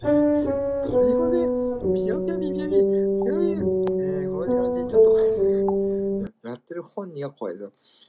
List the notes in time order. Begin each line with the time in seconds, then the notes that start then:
0.04 D4
0.44 C#4
0.92 B3
1.82 F#3
2.69 G3
3.59 F#3
4.46 B3
4.92 A3
5.36 G3